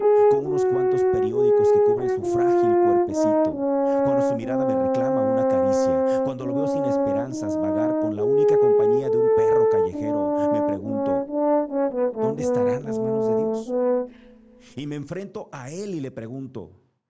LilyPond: \new Staff \with { instrumentName = "horn" } { \time 4/4 \tempo 4 = 136 gis'4 fis'2 gis'4~ | gis'8 fis'8 f'2 dis'4 | cis'2 c'2~ | c'2~ c'8 cis'4.~ |
cis'8 dis'2 gis'4.~ | gis'8 a'2 d'4.~ | d'8 cis'4 d'4 cis'8 b8 a8 | b4 a2 b4 | }